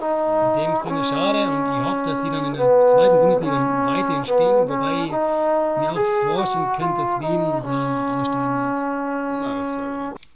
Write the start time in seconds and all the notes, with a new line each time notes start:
0.00 D#4
0.88 C#4
2.56 B3
3.41 C#4
4.26 B3
4.66 C#4
5.11 D#4
5.95 G#4
6.37 F#4
6.80 F4
7.21 D#4
7.62 C#4